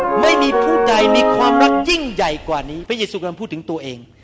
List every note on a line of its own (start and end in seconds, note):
0.00 0.45 C#3
0.00 0.47 F4
0.00 0.96 C#5
0.06 0.50 G#4
0.50 0.96 A#3
0.50 0.92 F#4
0.50 0.94 A#4
0.92 1.40 C4
0.92 1.37 D#4
0.92 1.85 G#4
0.92 1.40 D#5
1.40 1.85 C#4
1.40 1.86 F5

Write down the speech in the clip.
ไม่มีผู้ใดมีความรักยิ่งใหญ่กว่านี้ พระเยซูกำลังพูดถึงตัวเอง